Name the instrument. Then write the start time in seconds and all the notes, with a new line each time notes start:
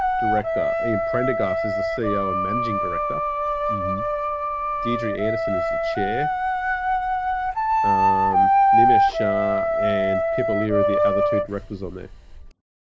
flute
0.00 F#5
0.43 E5
2.02 D5
5.17 E5
5.94 F#5
7.54 A5
8.33 G5
9.12 E5
10.68 D5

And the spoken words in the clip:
director. Ian Prendergast is the CEO and managing director. Mm-hmm. Deirdre Anderson is the chair. Um, Nimesh Shah and Pip O'Leary are the other two directors on there.